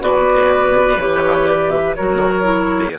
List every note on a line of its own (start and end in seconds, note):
0.00 0.97 B3
0.00 0.97 F#4
0.00 1.96 B4
0.00 0.99 D5
0.97 1.94 E3
0.97 1.96 G4
0.97 1.47 C#5
1.47 1.70 D5
1.70 1.94 E5
1.95 2.89 F#3
1.95 2.42 F#4
1.95 2.89 A#4
1.95 2.89 C#5
2.42 2.89 E4